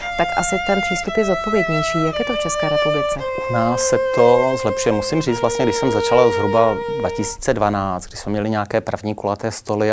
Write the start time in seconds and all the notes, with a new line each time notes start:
0.00 F5
1.07 E5
2.12 D5
3.18 C5
5.26 A#4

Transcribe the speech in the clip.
tak asi ten přístup je zodpovědnější. Jak je to v České republice? U nás se to zlepšuje. Musím říct, vlastně, když jsem začala zhruba 2012, když jsme měli nějaké první kulaté stoly